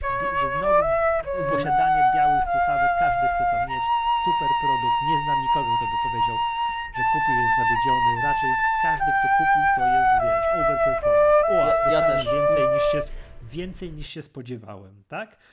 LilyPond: \new Staff \with { instrumentName = "flute" } { \time 4/4 \tempo 4 = 147 cis''4. d''8 e''4 cis''4 | fis''2 f''2~ | f''4 ais''2.~ | ais''1~ |
ais''4 a''2 ais''4 | a''2 g''2 | fis''4 e''2 d''4 | e''2 d''2 | }